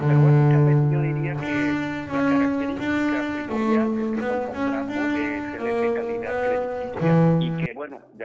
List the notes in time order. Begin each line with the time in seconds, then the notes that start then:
0.00 D3
1.40 D4
2.07 C#4
2.78 D4
3.48 A3
4.20 B3
4.53 C#4
4.88 D4
5.58 A#3
6.25 B3
7.00 E3